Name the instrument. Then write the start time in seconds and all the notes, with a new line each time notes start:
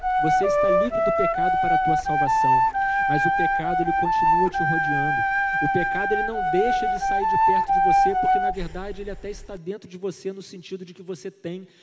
flute
0.00 F#5
0.42 D5
0.90 E5
1.33 F#5
2.04 G5
2.26 A5
2.73 G5
3.61 F#5
3.84 G5
4.04 A5
4.52 G5
6.31 F#5
6.99 G5
7.20 A5
7.67 G5
8.11 F#5